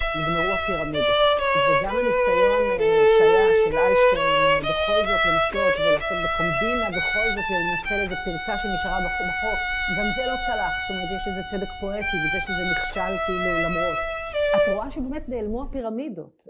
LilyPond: \new Staff \with { instrumentName = "violin" } { \time 4/4 \tempo 4 = 130 e''2 d''4 cis''4 | b'2 a'2 | b'4 cis''4 dis''4 e''4 | cis''8 d''8 e''2 fis''4 |
a''4 g''8 fis''2~ fis''8~ | fis''1~ | fis''2 g''4 fis''4 | e''2. d''4 | }